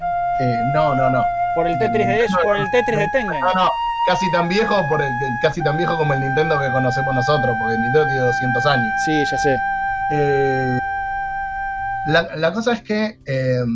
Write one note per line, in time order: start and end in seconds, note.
0.00 2.22 F5
2.22 3.31 G#5
3.31 4.42 A#5
4.42 5.53 G#5
5.58 12.22 G5